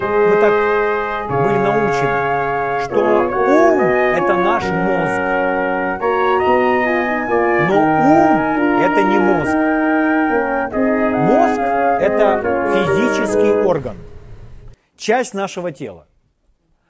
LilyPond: <<
  \new Staff \with { instrumentName = "flute" } { \time 4/4 \tempo 4 = 140 dis''2. f''4~ | f''2~ f''8. cis''4 fis''16~ | fis''16 gis''2 fis''4.~ fis''16~ | fis''2 ais''2 |
gis''2 g''4. gis''8 | ais''4. gis''8 g''2~ | g''4 dis''4 fis''4 f''4 | dis''4 cis''2 b'4 | }
  \new Staff \with { instrumentName = "trumpet" } { \time 4/4 c''2. cis''4~ | cis''2~ cis''8. gis'4 cis''16~ | cis''8. dis''4 cis''4 ais'4~ ais'16~ | ais'2 cis''4 dis''4~ |
dis''4 d''4 ais'2~ | ais'1~ | ais'4 gis'2.~ | gis'8 fis'8 f'4 ais'4 gis'4 | }
  \new Staff \with { instrumentName = "horn" } { \time 4/4 gis'1~ | gis'2~ gis'8. f'4 fis'16~ | fis'4.~ fis'16 f'4 cis'4~ cis'16~ | cis'2 fis'2 |
f'8 dis'8 f'4 dis'2 | f'8. dis'16 f'4 dis'2 | cis'4 dis'2 cis'4 | c'4 cis'4 dis'2 | }
  \new Staff \with { instrumentName = "tuba" } { \time 4/4 gis2. cis4~ | cis2~ cis8. b4 ais16~ | ais8. b4 cis'4 fis4~ fis16~ | fis2 ais4 b4~ |
b4 ais4 dis4 dis'4 | d'2 dis'2 | ais4 c'2 cis'4 | gis4 ais8 gis8 g4 gis4 | }
>>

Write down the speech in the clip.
мы так были научены, что ум– это наш мозг. Но ум– это не мозг. Мозг– это физический орган, часть нашего тела.